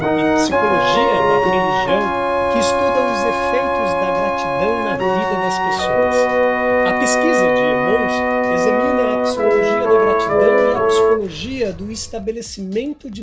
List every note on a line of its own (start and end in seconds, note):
0.00 0.48 D#4
0.00 0.50 D#4
0.00 0.47 A#4
0.00 0.46 F#5
0.49 0.70 C#4
0.49 1.42 F4
0.49 5.67 C#5
0.49 0.95 G#5
0.70 0.93 B3
0.94 1.17 A#3
0.94 1.87 A#5
1.17 1.40 G#3
1.42 1.86 F#3
1.42 1.87 F#4
1.86 4.98 C#4
1.86 4.98 F4
1.86 4.98 G#5
4.98 5.91 F#3
4.98 9.35 F#4
4.98 5.78 A#5
5.67 5.79 A#4
5.78 9.83 B4
5.78 9.36 D#5
5.94 9.36 B3
9.35 9.82 G#3
9.35 11.20 E4
9.35 9.84 E5
9.83 10.28 A3
9.83 10.29 A4
9.83 10.29 C#5
10.28 10.74 G#3
10.28 10.75 D5
10.34 10.77 B4
10.75 11.23 A3
10.75 11.23 A4
10.75 11.21 C#5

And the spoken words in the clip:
e psicologia da religião, que estuda os efeitos da gratidão na vida das pessoas. A pesquisa de Emmons examina a psicologia da gratidão e a psicologia do estabelecimento de